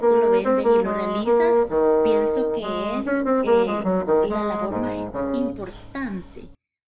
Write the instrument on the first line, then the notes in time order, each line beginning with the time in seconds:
bassoon
0.00 A#3
0.44 C4
0.63 A#3
0.83 G#3
1.24 A#3
1.69 D#3
2.61 G#3
3.05 C#4
3.24 C4
3.45 A#3
3.66 G#3
3.83 F#3
4.06 D#3
4.29 G#3
4.69 G#2
5.12 C#3